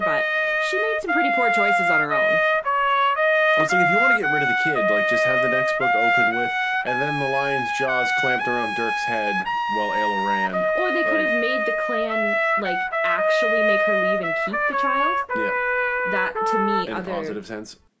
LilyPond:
\new Staff \with { instrumentName = "trumpet" } { \time 4/4 \tempo 4 = 114 dis''2 f''2 | dis''4 cis''4 dis''4 f''4 | fis''4 dis''2 f''4 | fis''4 gis''2 fis''4 |
gis''2 ais''2 | dis''2. e''4 | fis''8 e''8 dis''2 e''8 d''8 | cis''4 b'2 a'4 | }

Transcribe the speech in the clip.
but she made some pretty poor choices on her own. It's like if you want to get rid of the kid, like just have the next book open with, and then the lion's jaws clamped around Durc's head while Ayla ran. Or they could Like, have made the clan like actually make her leave and keep the child. Yeah. That to me, In other a positive sense.